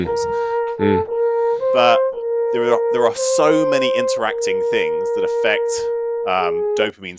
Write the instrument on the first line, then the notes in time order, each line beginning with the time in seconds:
horn
0.04 A#4
0.78 A4
1.08 A#4
1.59 C5
2.13 A#4
3.16 C5
4.26 A#4
6.37 G#4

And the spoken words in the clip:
levels, mm. but there are there are so many interacting things that affect um, dopamine